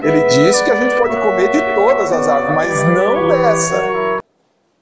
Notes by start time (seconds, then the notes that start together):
0.00 G#3 B3 B4 E5
0.52 D5
1.04 A#3 F#4 C#5 E5
2.11 B3 D5
2.61 G3 G4 B4
3.14 E3 C#5
3.69 F#3 F#4 A#4
3.93 E4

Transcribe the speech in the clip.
Ele disse que a gente pode comer de todas as árvores, mas não dessa.